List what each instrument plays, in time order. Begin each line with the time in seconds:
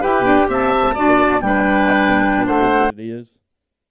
0.00 bassoon E4, clarinet G4, oboe B4, flute G5
0.25 bassoon D4
0.48 bassoon C4, oboe E5, flute A5
0.94 bassoon D4, clarinet F#4, oboe D5
1.41 bassoon G3, clarinet D4, oboe B4, flute G5
2.46 bassoon A3, oboe C5, flute F#5